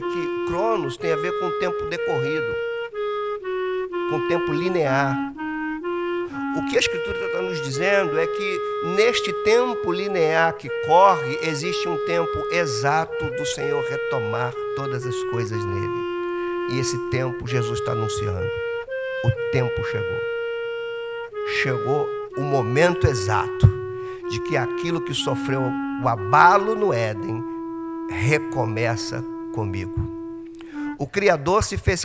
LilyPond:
\new Staff \with { instrumentName = "clarinet" } { \time 4/4 \tempo 4 = 62 f'4 gis'4 ais'4 gis'8 fis'8 | f'4 cis'8 dis'8 f'8 cis'8 ais'4 | gis'2. ais'4 | gis'4. ais'16 b'16 ais'4 gis'8 fis'8 |
f'2 gis'4 ais'8 c''8 | ais'2 gis'4 fis'4~ | fis'4 f'4 cis'4 fis'4 | e'2.~ e'8. d'16 | }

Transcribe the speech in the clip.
que Cronos tem a ver com o tempo decorrido, com o tempo linear. O que a Escritura está nos dizendo é que neste tempo linear que corre, existe um tempo exato do Senhor retomar todas as coisas nele. E esse tempo Jesus está anunciando. O tempo chegou. Chegou o momento exato de que aquilo que sofreu o abalo no Éden recomeça comigo. O Criador se fez